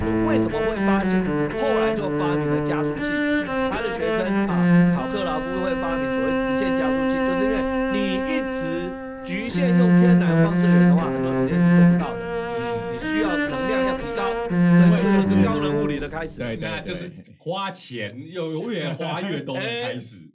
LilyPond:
\new Staff \with { instrumentName = "cello" } { \time 4/4 \tempo 4 = 120 a,4 a8 g8 fis8 d8 a4 | d2 d'4 c'8 ais8 | a8 g8 f4 c'2~ | c'1~ |
c'2. f4~ | f8 e8 f4 c4 f4 | ais2 dis'8 d'8 c'4 | ais4 f4 g8 g,8 d4 | }